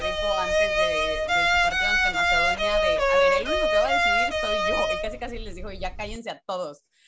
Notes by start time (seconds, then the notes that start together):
0.00 D#5
1.28 F5
1.70 F#5
2.13 F5
2.58 D#5
2.98 C#5
3.45 D#5
3.87 F5
4.30 D#5